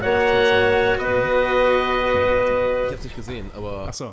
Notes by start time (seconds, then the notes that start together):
0.00 A#3 F#4 C#5 F#5
0.97 B3 B4 D#5